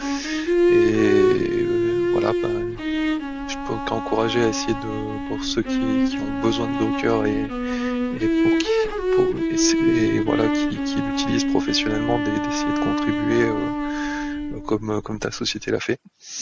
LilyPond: \new Staff \with { instrumentName = "viola" } { \time 4/4 \tempo 4 = 130 cis'8 dis'8 f'4 fis'4 f'4~ | f'2 dis'4 cis'4~ | cis'1~ | cis'16 c'4 cis'2~ cis'8.~ |
cis'16 b4. e'4 a'8 gis'16 fis'8~ | fis'16 e'2 d'4 cis'8.~ | cis'4~ cis'16 d'2~ d'8.~ | d'1 | }